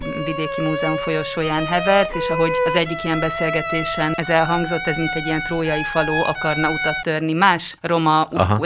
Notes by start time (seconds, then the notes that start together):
0.01 C#5
1.40 D#5
2.11 B4
2.85 E5
4.21 F#5
5.64 G#5
6.34 F#5